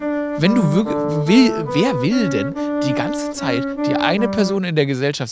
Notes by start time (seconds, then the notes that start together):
0.00 D4
0.43 G3
0.83 D3
1.25 A3
1.64 B3
2.09 C#4
2.54 D4
3.35 C#4
3.75 D4
4.16 G3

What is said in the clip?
wenn du will, wer will denn die ganze Zeit die eine Person in der Gesellschaft